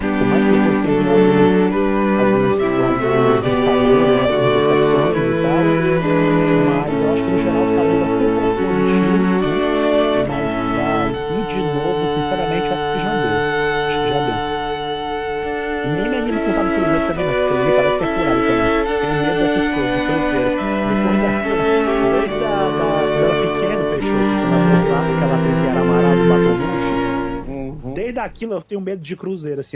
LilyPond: <<
  \new Staff \with { instrumentName = "violin" } { \time 4/4 \tempo 4 = 70 g'4 a'4 b'4 e''4 | d''2 b'2 | a'2. d''4 | e''4 fis''2.~ |
fis''2. e''4 | d''4 e''4 fis''2 | e''2 d''2 | ais'2 a'4 ais'4 | }
  \new Staff \with { instrumentName = "violin" } { \time 4/4 d'2. e'8 fis'8 | g'4 fis'4 e'4 d'4 | cis'2 fis'2 | a'1~ |
a'1 | b'4 a'2 b'4~ | b'4 a'8 g'8 fis'2 | g'2 f'2 | }
  \new Staff \with { instrumentName = "viola" } { \time 4/4 b4 a4 g4. a8 | b4 a4. gis16 fis16 gis4 | a2 cis'4 d'4 | cis'4 d'2.~ |
d'2. e'4 | fis'4 e'4 d'2~ | d'4 cis'4 a2 | d'4 c'2 cis'4 | }
  \new Staff \with { instrumentName = "cello" } { \time 4/4 g4 fis4 g4 c4 | b,8 c8 d4 e2 | a,2 fis4 a4 | a,4 d2.~ |
d2 d'4 cis'4 | b4 cis'4 d'4 b4 | g4 a4 d2 | g8 f8 e4 f4 ais,4 | }
>>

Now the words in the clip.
Por mais que depois tenha vindo alguns alguns alguns dissabores, algumas decepções e tal, mas eu acho que no geral o saldo ainda foi um pouco positivo, né? Mas pra ir de novo, sinceramente, eu acho que já deu. Acho que já deu. E nem me animo contar do Cruzeiro também, não, porque aquilo ali parece que é furado também. Tenho medo dessas coisas de Cruzeiro. Depois da. Desde a, da. Quando era pequeno, Peixoto, quando morreu aquela atriz Yara Amaral no Batom Mushi, Uhum. desde aquilo eu tenho medo de Cruzeiro, assim.